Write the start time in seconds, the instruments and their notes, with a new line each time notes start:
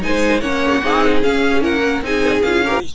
0.00 cello G#3, viola D#4, violin C5 G#5
0.40 cello A#3, viola C#4, violin C#5 F#5
0.82 cello C4, viola D#4, violin G#4
1.22 viola C#4, cello C#4, violin F5
1.61 cello A#3, violin A#4 F#5
2.02 cello C4, viola D#4, violin G#4 G#5
2.42 cello C#4, viola F4, violin F5
2.64 viola G4, violin A#4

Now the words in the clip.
recém-formados ou que já tem um grande